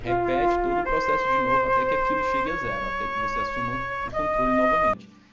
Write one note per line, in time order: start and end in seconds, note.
0.04 0.85 F4
0.85 2.45 C5
2.45 4.10 C#5
4.12 4.94 D#5